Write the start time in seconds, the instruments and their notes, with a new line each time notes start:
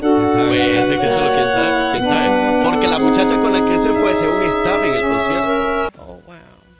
0.00 tuba D4, saxophone F#4, clarinet A4, violin F#5
0.51 clarinet B4
0.99 tuba A#3, clarinet C#5
1.50 saxophone E4
1.98 tuba B3, saxophone D4, clarinet B4
2.73 clarinet A4
2.95 tuba C4, saxophone D#4, clarinet G#4
3.94 tuba C#4, violin E5
4.95 saxophone C#4
5.43 clarinet A#4